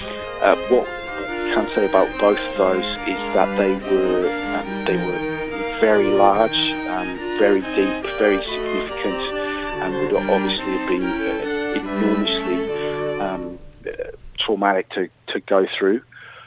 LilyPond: <<
  \new Staff \with { instrumentName = "violin" } { \time 4/4 \tempo 4 = 142 dis''2 f''2 | g''2 f''2~ | f''4 dis''4 f''4 g''4~ | g''4 f''4 d''4 g''4~ |
g''8 gis''8 ais''4 gis''4 g''4 | b''8 c'''8 ais''4 a''2 | g''4 a''4 g''4 fis''4 | e''2 d''2 | }
  \new Staff \with { instrumentName = "violin" } { \time 4/4 c''2. ais'4~ | ais'4 c''2 ais'4 | b'4 g'8 dis'8 ais'2~ | ais'1~ |
ais'2 dis''4 d''4 | dis''4 d''2~ d''8 c''8 | ais'4 c''4 ais'8 a'4. | b'4 a'2. | }
  \new Staff \with { instrumentName = "viola" } { \time 4/4 gis'2~ gis'8 g'8 f'4 | dis'2. d'4~ | d'4 dis'8 gis'8 d'4 dis'4~ | dis'2 f'4 dis'4~ |
dis'4 f'4 dis'4 g'4 | fis'4 g'2 fis'4 | d'4 dis'4 e'4 d'4~ | d'4 cis'4 fis'2 | }
  \new Staff \with { instrumentName = "cello" } { \time 4/4 gis8 ais8 c'8 gis8 f'8 dis'8 d'4 | dis'8 d'8 c'8 ais8 gis4 ais8 gis8 | g4 c'4 ais8 gis8 g8 f8 | dis4 ais4 ais,4 dis4 |
dis'4 d'4 c'4 ais4 | a4 ais8 c'8 d'4 d4 | g4 c'4 cis'4 d'4 | g4 a4 d2 | }
>>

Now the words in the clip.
Uh, what we can say about both of those is that they were um, they were very large, um, very deep, very significant, and would obviously have been uh, enormously um, uh, traumatic to, to go through.